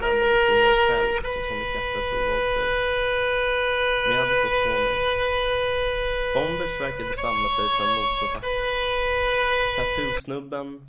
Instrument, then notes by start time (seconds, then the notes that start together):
oboe
0.00 A#4
1.23 B4
7.17 C#5
8.42 B4